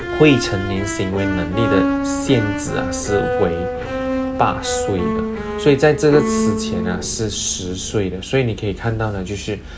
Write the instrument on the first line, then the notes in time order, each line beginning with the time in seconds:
double bass
0.00 F4
0.75 E4
1.15 D4
1.51 C#4
2.29 D4
2.66 C4
3.05 B3
3.85 C4
4.61 B3
4.98 A3
5.35 G#3
6.14 A3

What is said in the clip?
未成年行为能力的限制啊是为八岁的，所以在这个之前呢是十岁的，所以你可以看到呢，就是